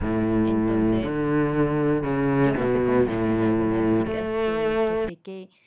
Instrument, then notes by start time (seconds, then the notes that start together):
cello
0.01 A2
1.03 D3
2.03 C#3
2.56 B2
3.06 A2
4.06 A3